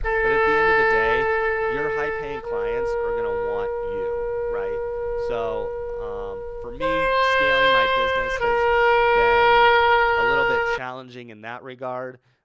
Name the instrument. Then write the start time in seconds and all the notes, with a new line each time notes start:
oboe
0.04 A4
2.42 A#4
6.80 C5
8.40 A#4